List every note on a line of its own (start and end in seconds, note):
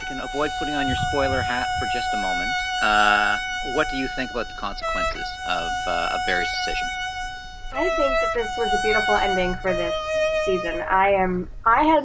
0.00 4.81 F#5
4.81 5.13 E5
5.15 7.73 F#5
7.75 8.37 E5
8.37 9.66 F#5
9.66 10.95 D#5